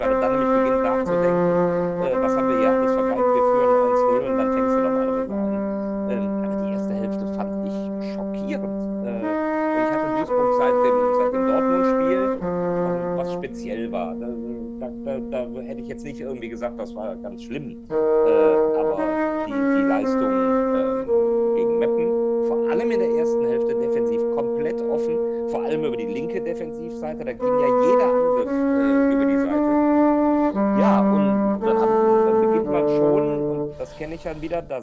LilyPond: \new Staff \with { instrumentName = "bassoon" } { \time 4/4 \tempo 4 = 57 c'4 f4 c'4 b4 | c'4 g2.~ | g8. dis'4 b4 c'4 f16~ | f8. ais2.~ ais16~ |
ais4 dis4 dis'8 cis'8 c'4 | ais1~ | ais2 b4 cis'4 | d'4 g4 a4 d4 | }